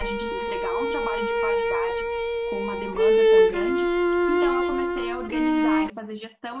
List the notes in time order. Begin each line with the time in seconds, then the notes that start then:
0.00 A#4
2.96 A4
3.53 F4
5.30 D#4